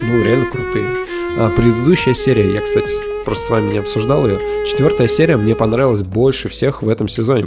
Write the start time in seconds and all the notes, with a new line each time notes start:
0.00 F4
0.53 F#4
1.07 F4
1.90 A#4
2.17 G#4
3.27 A#4
3.77 G#4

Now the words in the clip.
ну, реально крутые. А предыдущая серия, я, кстати, просто с вами не обсуждал ее, четвертая серия мне понравилась больше всех в этом сезоне,